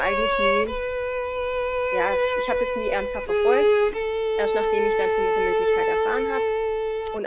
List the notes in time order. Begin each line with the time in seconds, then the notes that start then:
0.00 C#5
0.67 B4
3.26 G#4
3.93 A4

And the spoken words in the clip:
eigentlich nie, ja, ich habe das nie ernsthaft verfolgt. Erst nachdem ich dann von dieser Möglichkeit erfahren habe. Und